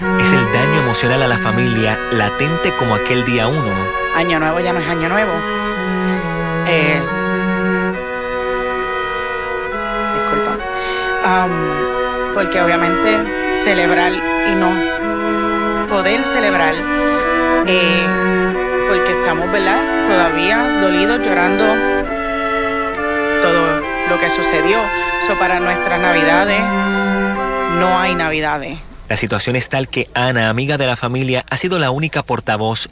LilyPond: <<
  \new Staff \with { instrumentName = "oboe" } { \time 4/4 \tempo 4 = 68 cis''2 dis''2 | cis''4 dis''2 cis''4~ | cis''4 dis''2 e''4 | fis''4 dis''4 e''4 fis''4 |
gis''8 fis''8 e''4 fis''4 d''4 | cis''4 d''4 e''8 fis''16 g''16 fis''4 | g''4 e''4 f''4 g''4 | a''4 g''4 f''4 e''4 | }
  \new Staff \with { instrumentName = "trumpet" } { \time 4/4 ais'8 b'8 cis''4. b'4. | cis''4 b'2. | ais'4 b'2. | cis''4. b'4 ais'8 b'4~ |
b'2 cis''4 b'4 | ais'4 b'4 a'2 | g'4 e''4 d''4 c''4~ | c''4 d''4 c''8 b'8 c''4 | }
  \new Staff \with { instrumentName = "cello" } { \time 4/4 fis'1~ | fis'2 gis'2 | fis'2. gis'4 | fis'2 e'4 fis'4 |
e'2 cis'4 d'8 e'8 | fis'2 e'4 d'4~ | d'4 a'2 g'4 | f'4. d'8 g'2 | }
  \new Staff \with { instrumentName = "cello" } { \time 4/4 fis8 gis8 ais8 fis8 b2 | ais4 b8 ais8 gis8 fis8 e4 | fis4 b4 ais4 gis4 | ais4 b4 cis'4 dis'4 |
e'4 gis4 ais4 b4 | fis4 b4 cis'4 d'4 | b4 cis'4 d'4 e'4 | f'4 b4 g4 c'4 | }
>>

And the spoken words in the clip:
es el daño emocional a la familia latente como aquel día uno. Año nuevo ya no es año nuevo. Eh, discúlpame. Um, porque obviamente celebrar y no poder celebrar, eh, porque estamos, ¿verdad? Todavía dolidos, llorando todo lo que sucedió. So, para nuestras navidades no hay navidades. La situación es tal que Ana, amiga de la familia, ha sido la única portavoz